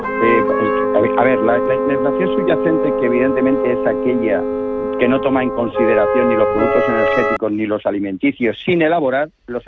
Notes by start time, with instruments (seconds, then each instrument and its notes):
0.00 tuba G#3, trombone C4, horn G#4, trumpet C5
0.46 trumpet C#5
0.87 trumpet D#5
5.72 trombone G#4, horn C5
6.54 tuba C#4, horn C#5, trumpet E5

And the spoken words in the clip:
Eh, a ver, la, inflación subyacente, que evidentemente es aquella que no toma en consideración ni los productos energéticos ni los alimenticios sin elaborar, los